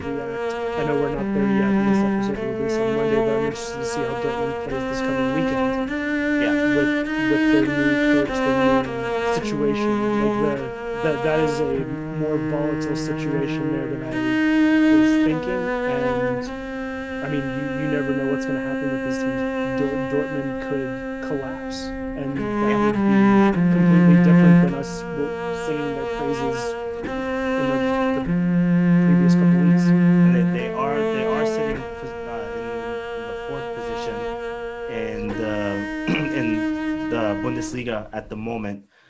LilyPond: \new Staff \with { instrumentName = "cello" } { \time 4/4 \tempo 4 = 51 ais4 g4 a4 ais4 | c'4 d'4 dis'8 d'8 c'8 ais8 | gis4 ais4 dis2 | dis'4 b4 c'2~ |
c'2. gis8 g8 | f4 ais2 c'4 | f2 a4 ais4~ | ais2 dis'2 | }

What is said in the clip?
react. I know we're not there yet, and this episode released on Monday, but I'm interested to see how Dortmund plays this coming weekend. Yeah, with with their new coach, their new situation, like the that that is a more volatile situation there than I was thinking, and I mean, you you never know what's going to happen with these teams. Dort- Dortmund could collapse, and that yeah. would be completely different than us singing their praises in the the previous couple weeks. And they, they are they are sitting uh, in, the, in the fourth position in the in the Bundesliga at the moment.